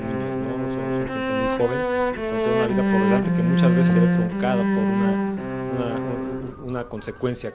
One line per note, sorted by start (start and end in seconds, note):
0.00 1.07 C3
1.08 1.60 C4
1.60 2.13 B3
2.15 2.69 A3
2.69 3.22 G3
3.22 4.30 F3
4.31 5.37 G3
5.37 6.44 C3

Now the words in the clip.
niños, ¿no? Son, son gente muy joven, con toda una vida por delante que muchas veces se ve truncada por una, una, un- una consecuencia